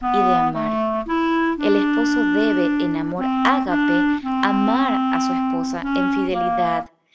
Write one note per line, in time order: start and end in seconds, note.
0.01 0.53 B3
0.53 1.05 A3
1.06 1.57 E4
1.57 3.15 D4
3.17 3.67 C4
3.67 4.19 D4
4.22 5.80 C4
5.80 6.30 C#4
6.30 6.83 A#3